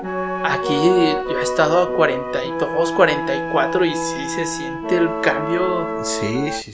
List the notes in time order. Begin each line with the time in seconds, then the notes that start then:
0.00 F#3 F#4 C#5 G#5
0.60 A#3 F#5
1.23 B3 B4 D#5
1.83 B2
2.41 E3 E4 G#5
4.81 A3 C#5 E5
6.33 F#5
6.45 G5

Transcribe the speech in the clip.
aquí yo he estado a 42, 44 y sí se siente el cambio. Sí, sí,